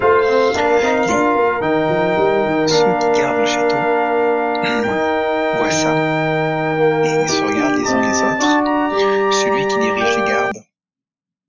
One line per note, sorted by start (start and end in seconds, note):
0.00 0.53 A3
0.00 0.26 F4
0.00 0.54 C5
0.00 1.61 F5
0.27 0.54 C4
0.54 0.81 A#3
0.54 0.82 D4
0.54 7.84 A#4
0.81 1.08 C4
0.81 1.08 D#4
1.08 1.35 D4
1.08 1.61 F4
1.35 1.61 A#3
1.61 1.88 D#3
1.61 2.69 D#4
1.61 2.69 G5
1.89 2.16 F3
2.17 2.44 G3
2.45 2.69 D#3
2.69 4.86 A#3
2.69 4.86 D4
2.69 4.82 F5
4.82 5.67 D#4
4.82 7.80 G5
4.90 6.76 D#4
5.68 7.28 D#3
6.76 7.28 A#3
7.28 7.54 D#4
7.28 8.36 G4
7.54 7.81 D4
7.82 8.39 C4
7.82 8.38 D#5
7.82 8.63 A5
8.39 8.91 D4
8.39 8.92 F#4
8.39 10.51 D5
8.65 10.00 A#5
8.91 9.99 G3
8.91 10.51 G4
10.00 10.51 A#3
10.00 10.51 G5